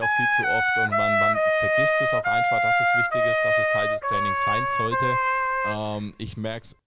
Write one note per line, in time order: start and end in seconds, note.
0.00 0.43 G#5
0.43 0.87 F#5
0.91 1.34 E5
1.34 2.23 D#5
2.24 3.11 F5
3.11 3.99 D#5
4.02 4.91 C#5
4.91 5.79 C5